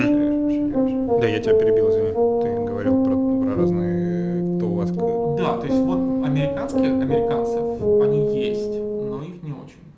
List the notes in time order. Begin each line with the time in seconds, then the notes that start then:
0.00 D4
0.73 C4
1.07 A#3
1.44 A3
2.14 A#3
2.83 C4
3.55 F3
4.96 A#3
5.67 C4
6.36 C#4
6.73 C4
7.09 A#3
7.80 G#3